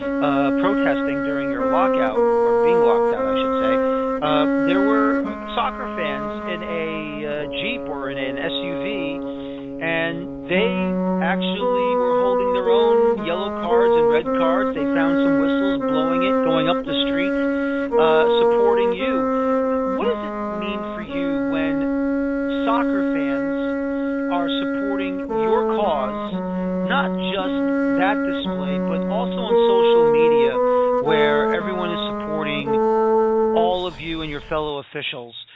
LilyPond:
\new Staff \with { instrumentName = "bassoon" } { \time 4/4 \tempo 4 = 57 cis'4. c'8 ais4 c'4 | cis'4 gis2 cis4~ | cis2 fis4 b4 | ais8 gis8 ais8 c'8 cis'4 c'4 |
cis'4 ais4 c'4 gis4 | cis'1 | a8 gis8 fis4 cis'4 fis4 | ais4 b8 a8 gis4 a4 | }